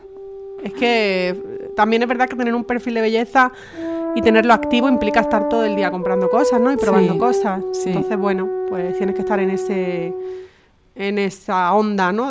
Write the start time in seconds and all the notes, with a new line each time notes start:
0.00 G4
3.73 E4
4.48 D4
6.00 B4
6.74 A4
7.10 G4
7.49 F#4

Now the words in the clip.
es que también es verdad que tener un perfil de belleza y tenerlo activo implica estar todo el día comprando cosas, ¿no? Y probando cosas. Entonces, bueno, pues tienes que estar en ese en esa onda, ¿no?